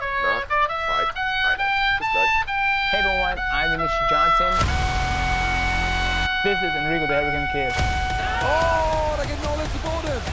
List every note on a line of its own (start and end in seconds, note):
0.00 0.44 C#5
0.49 0.68 D5
0.68 1.12 E5
1.15 1.58 F#5
1.58 2.00 G5
2.00 2.44 A5
2.47 3.35 G5
3.36 3.78 F#5
3.78 4.66 E5
4.66 8.86 F#5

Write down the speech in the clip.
nach Fight Island. Bis gleich. Hey everyone, I'm Dimitri Johnson. This is Enrico the Arrogant Kid. Oh, da geht Nolan zu Boden.